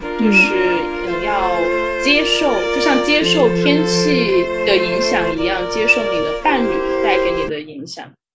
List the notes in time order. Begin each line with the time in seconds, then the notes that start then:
0.00 A#3 D4 F4 A#4
1.06 A3 F4 C5
2.13 A#3 A#4 D5
3.19 F3 A4 C5
4.28 A3 C5
5.34 A#3 A#4 D5
6.42 E4 G4 C5